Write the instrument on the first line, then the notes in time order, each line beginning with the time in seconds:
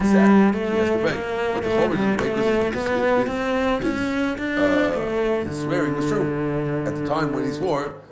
cello
0.00 G3
0.53 A3
1.11 A#3
1.62 A3
1.94 G3
2.18 A3
2.74 B3
3.27 C4
3.82 C#4
4.38 D4
4.93 A3
5.45 D3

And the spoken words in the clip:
the sack, so he has to pay. But the Chomer doesn't pay because his his his his, uh, his swearing was true. At the time when he swore,